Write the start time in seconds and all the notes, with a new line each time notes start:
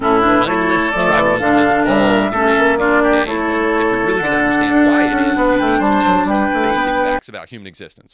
0.00 A2 C#4 E4 A4
0.20 D4 B4
0.45 A3 E4 A4 C#5
0.91 F3 A3 D5
1.14 E3
1.39 D3 D4 F5
1.84 G3 A#4 E5
2.31 A3 C#4 A4
2.58 A#3
2.78 D4 F4 D5
3.02 G4
3.25 A3 E4 A4 C#5
4.17 D3 D4 F#5
4.68 D4
5.10 C#4
5.36 B3 B4
5.58 A3 G5
5.79 G3 C5 A5
6.06 F#3
6.24 G3 B4 G5
6.53 A3
6.74 B3